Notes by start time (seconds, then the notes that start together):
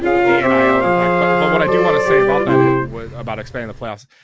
0.00 C#4 F4 G#4 F5
0.23 A#4
0.41 C4 G4 C5 E5
0.81 F3 G#4 F5
1.65 F#3 A4 D5
2.05 G3 G4
2.25 B4
2.38 F4
2.45 C3 E4 G4 C5